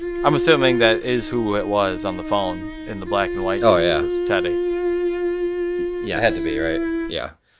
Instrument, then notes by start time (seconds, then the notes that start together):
viola
0.00 F4
1.03 D#4
3.06 F4
6.11 E4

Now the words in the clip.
I'm assuming that is who it was on the phone in the black and white. Oh, scenes, yeah. was Teddy. Yeah, It had to be right. Yeah.